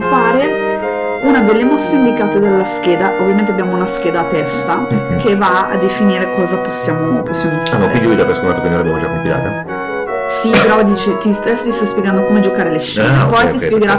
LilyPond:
<<
  \new Staff \with { instrumentName = "trumpet" } { \time 4/4 \tempo 4 = 149 c''4 dis''4 f''2 | g''2 f''2~ | f''4 fis''2.~ | fis''4. dis''2~ dis''8~ |
dis''2 gis''2 | fis''2 gis''2 | fis''4 e''4 dis''4 cis''4 | b'4 cis''4 dis''2 | }
  \new Staff \with { instrumentName = "horn" } { \time 4/4 gis'4 ais'4 c''4 ais'4~ | ais'1~ | ais'4 cis''2.~ | cis''4. b'2~ b'8~ |
b'1~ | b'1 | ais'8 b'8 cis''4 b'4 ais'4 | gis'4 fis'2. | }
  \new Staff \with { instrumentName = "trombone" } { \time 4/4 f'4 dis'2 d'4 | dis'2 d'2~ | d'4 cis'2.~ | cis'4. fis'2~ fis'8~ |
fis'2 e'2~ | e'4 dis'4 e'4 dis'4 | cis'4 fis'2~ fis'8 e'8 | dis'4 cis'4 b2 | }
  \new Staff \with { instrumentName = "tuba" } { \time 4/4 f4 g4 gis4 ais8 gis8 | g8 f8 dis4 ais2~ | ais1~ | ais4. b2~ b8~ |
b4 b,4 e2 | b2 e2 | fis8 gis8 ais4 b4 fis4 | gis4 ais4 b2 | }
>>